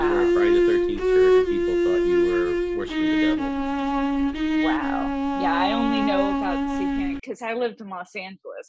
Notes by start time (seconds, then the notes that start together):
0.00 F4
0.98 F#4
1.44 F4
2.89 D#4
3.37 C#4
4.34 D#4
4.80 C#4